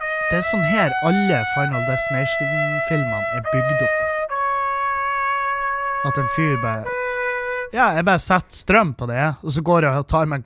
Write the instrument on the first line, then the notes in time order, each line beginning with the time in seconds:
trumpet
0.00 D#5
0.42 E5
0.85 F#5
1.71 E5
3.44 D#5
4.29 C#5
6.84 B4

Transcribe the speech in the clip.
Det er sånn her alle Final Destination-filmene er bygd opp. At en fyr bare Ja, jeg bare setter strøm på det, og så går jeg og tar meg en